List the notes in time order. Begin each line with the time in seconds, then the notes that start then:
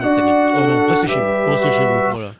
0.00 D4 F#4 D5 F#5
0.53 A4
1.08 G3 G4 B4 E5
1.61 F#4